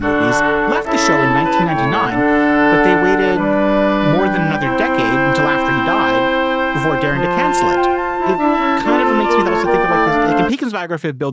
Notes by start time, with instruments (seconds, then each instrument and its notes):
0.00 bassoon D3, clarinet D4, oboe F#4, flute A4
0.84 bassoon C#3, clarinet E4, oboe A4, flute E5
1.27 flute A5
1.44 oboe B4
1.67 bassoon A2, oboe C#5, flute G5
1.91 flute F#5
2.09 bassoon D3, clarinet D4, oboe A4
3.35 bassoon G3, oboe B4, flute D5
4.18 flute G5
4.60 bassoon C4, clarinet E4, oboe C5
7.13 bassoon F3, clarinet F4, flute A5
7.55 bassoon F4
7.76 flute G5
7.96 flute A5
8.19 bassoon E4
8.37 bassoon D4, clarinet E4, oboe E5
8.58 bassoon C#4
8.82 bassoon D4, clarinet F4, oboe A4
9.02 bassoon C4
9.23 bassoon A#3, oboe D5
9.42 bassoon A3, oboe C#5
9.64 bassoon A#3, oboe D5, flute G5
9.86 bassoon A3, clarinet E4
10.05 clarinet D4, flute F5
10.30 oboe C5